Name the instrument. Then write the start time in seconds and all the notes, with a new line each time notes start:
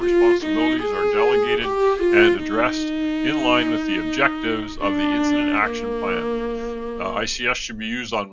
viola
0.00 F4
0.41 D#4
0.79 G#4
1.63 G4
1.99 F4
2.37 D#4
4.81 D4
5.62 A#3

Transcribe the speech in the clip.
responsibilities are delegated and addressed in line with the objectives of the incident action plan. Uh, ICS should be used on